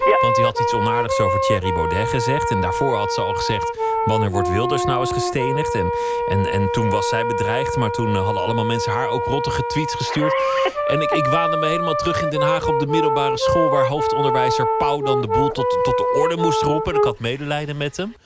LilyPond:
\new Staff \with { instrumentName = "saxophone" } { \time 4/4 \tempo 4 = 112 c''4 ais'4 c''4 ais'4~ | ais'2. a'4 | f'2 ais'2~ | ais'1~ |
ais'2. c''4 | d''2. c''8 ais'8 | a'4 c''4 a'2 | gis'8 a'8 b'4. a'4 gis'8 | }